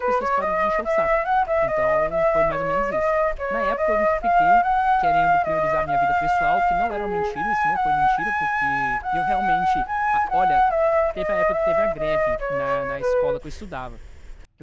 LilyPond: \new Staff \with { instrumentName = "flute" } { \time 4/4 \tempo 4 = 143 b'8 cis''8 dis''4 e''4 fis''8 e''8 | dis''4 e''4 cis''4 dis''4 | cis''4 dis''4 f''4 fis''4 | f''4 dis''4 f''2~ |
f''8 gis'4 gis''4 fis''4 gis''8~ | gis''4. fis''2 gis''8~ | gis''8 fis''4 e''4 dis''4 e''8~ | e''8 dis''4 cis''4. b'4 | }